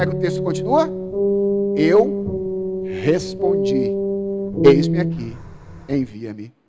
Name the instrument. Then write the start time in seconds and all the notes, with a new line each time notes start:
tuba
0.00 F#3
1.11 G3
2.26 F#3
3.38 G3
4.56 E3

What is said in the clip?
é que o texto continua? Eu respondi: Eis-me aqui, envia-me